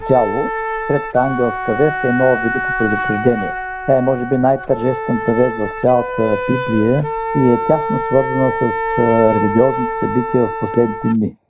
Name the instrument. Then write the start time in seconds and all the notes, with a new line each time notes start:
oboe
0.00 A4
1.14 F#4
4.68 A4
5.87 B4
7.03 A4